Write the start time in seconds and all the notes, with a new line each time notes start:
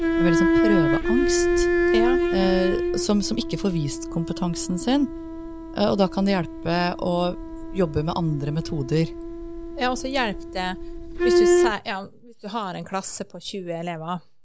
0.00 E4
1.03 F4
3.05 E4
11.19 F4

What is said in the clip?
med veldig sånn prøveangst. Ja. Eh, som, som, ikke får vist kompetansen sin. Eh, og da kan det hjelpe å jobbe med andre metoder. Ja, og så hjelper det hvis du, ja, hvis du har en klasse på 20 elever,